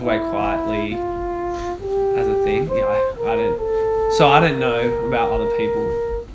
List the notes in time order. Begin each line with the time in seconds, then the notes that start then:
0.01 E4
0.90 F4
1.80 G4
2.67 C5
3.16 A#4
3.58 A4
4.48 A#4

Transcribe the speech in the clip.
away quietly as a thing. Yeah, I, I don't. So I don't know about other people,